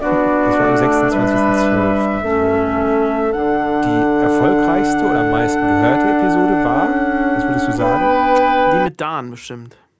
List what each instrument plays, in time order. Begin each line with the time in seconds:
0.00 bassoon B3, clarinet D4, oboe F#4, flute D5
0.56 bassoon A3
1.10 bassoon G3, oboe B4, flute E5
2.22 bassoon A3, clarinet C#4, oboe A4
3.32 bassoon D3, clarinet D4, flute F#5
5.60 bassoon D4
6.68 bassoon C#4
7.77 bassoon B3, oboe B4, flute G5